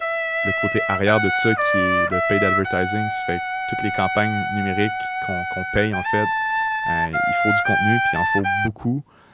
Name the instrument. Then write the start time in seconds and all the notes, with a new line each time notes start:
trumpet
0.00 E5
1.05 F#5
1.56 D5
2.11 E5
2.63 F#5
5.92 G5
6.04 A5
7.12 F5
7.65 G5
8.14 A5
8.43 G5